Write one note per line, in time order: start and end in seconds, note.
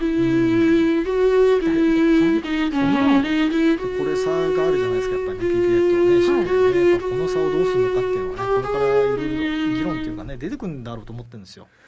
0.00 1.05 E4
1.05 1.59 F#4
1.61 2.42 E4
2.44 2.71 D#4
2.71 3.23 C#4
3.23 3.50 D#4
3.51 3.77 E4
3.77 5.40 F#4
5.40 6.46 F4
6.46 6.72 F#4
6.72 6.99 F4
7.00 8.35 F#4
8.37 8.63 G4
8.63 9.17 G#4
9.17 10.25 D#4